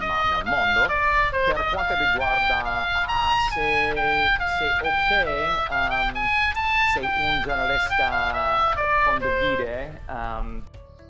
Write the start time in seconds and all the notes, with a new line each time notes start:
0.00 D#5
0.45 F5
0.88 D5
1.32 C5
1.55 D#5
1.77 F5
2.20 G5
2.64 F5
3.08 A#5
3.51 G#5
3.96 G5
4.39 F5
4.83 G5
5.26 E5
5.71 F5
5.89 G5
6.15 G#5
6.55 A5
7.02 G5
7.48 F5
7.89 G5
8.11 F5
8.33 E5
8.76 D5
9.20 C5